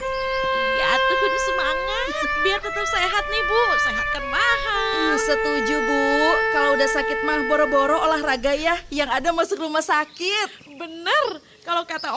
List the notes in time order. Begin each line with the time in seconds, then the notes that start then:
0.00 C5
2.08 D5
2.62 E5
3.16 D5
4.17 C#5
4.73 A4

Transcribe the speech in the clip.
Iya tuh kudu semangat biar tetap sehat nih bu sehat kan mahal Ih, setuju bu kalau udah sakit mah boro-boro olahraga ya yang ada masuk rumah sakit bener kalau kata